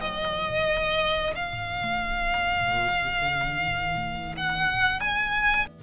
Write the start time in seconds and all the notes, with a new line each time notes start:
0.00 D#5
1.35 F5
4.36 F#5
5.00 G#5